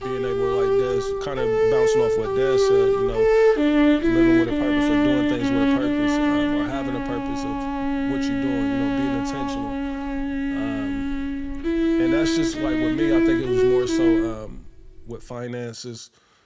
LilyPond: \new Staff \with { instrumentName = "viola" } { \time 4/4 \tempo 4 = 134 g'2. a'4~ | a'4 g'2 a'4 | d'4 e'4 d'2 | cis'4 d'2 cis'4~ |
cis'1~ | cis'1~ | cis'2 e'2 | dis'4 e'4 fis'4 e'4 | }